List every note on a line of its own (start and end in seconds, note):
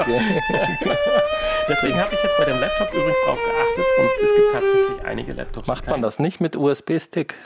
0.00 0.83 A5
0.85 1.26 D5
1.26 1.68 D#5
1.68 1.87 F5
1.87 2.08 D#5
2.10 2.49 D5
2.49 2.91 D#5
2.92 3.34 C5
3.34 3.76 A#4
3.76 4.17 C5
4.17 4.58 G#4
4.59 5.01 G4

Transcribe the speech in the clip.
okay. Deswegen habe ich jetzt bei dem Laptop übrigens drauf geachtet und es gibt tatsächlich einige Laptops. Macht man das nicht mit USB-Stick?